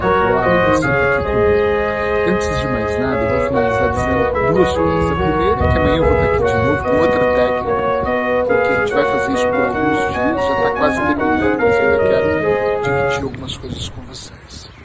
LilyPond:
<<
  \new Staff \with { instrumentName = "trumpet" } { \time 4/4 \tempo 4 = 145 cis''4 dis''4 f''4 dis''4~ | dis''2.~ dis''8 e''8~ | e''8 fis''4 dis''4 e''8 dis''8 cis''8~ | cis''4. dis''4 e''4 fis''8~ |
fis''8 dis''2 cis''4 dis''8~ | dis''8 f''4 fis''4 dis''8 f''8 fis''8~ | fis''8 gis''8 ais''4 gis''4 fis''4 | f''4 dis''2 f''4 | }
  \new Staff \with { instrumentName = "horn" } { \time 4/4 ais'4 c''4 cis''4 c''4~ | c''2.~ c''8 cis''8~ | cis''4. b'2~ b'8~ | b'8 ais'4 b'2 cis''8~ |
cis''8 b'2 cis''4 b'8~ | b'4. cis''4 b'4 ais'8~ | ais'8 dis''8 cis''4 dis''8 f''8 ais'8 c''8 | cis''2 c''4 cis''4 | }
  \new Staff \with { instrumentName = "trombone" } { \time 4/4 fis'2 gis'2~ | gis'1~ | gis'8 fis'2 e'8 fis'8 gis'8~ | gis'8 fis'2 gis'4 fis'8~ |
fis'1~ | fis'8 gis'4 fis'2~ fis'8~ | fis'2~ fis'8 f'8 fis'8 gis'8 | ais'2 gis'2 | }
  \new Staff \with { instrumentName = "tuba" } { \time 4/4 fis4 f8 dis8 cis4 gis4~ | gis2.~ gis8 cis'8 | b8 ais4 b8 ais8 gis8 fis8 e8~ | e8 fis4 b4 ais8 gis8 ais8~ |
ais8 b2 ais4 b8~ | b8 ais8 gis8 ais4 b8 cis'8 dis'8 | cis'8 b8 cis'8 ais8 c'8 d'8 dis'4 | ais8 gis8 fis8 dis8 gis4 cis4 | }
>>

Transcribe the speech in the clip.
agora e você tá aqui comigo. Antes de mais nada, eu vou finalizar dizendo duas coisas. A primeira é que amanhã eu vou estar aqui de novo com outra técnica, porque a gente vai fazer isso por alguns dias, já está quase terminando, mas eu ainda quero dividir algumas coisas com vocês.